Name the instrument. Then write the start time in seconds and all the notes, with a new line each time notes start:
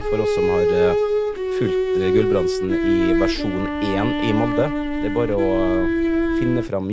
viola
0.00 G#4
1.35 F#4
2.68 E4
3.37 D4
5.36 E4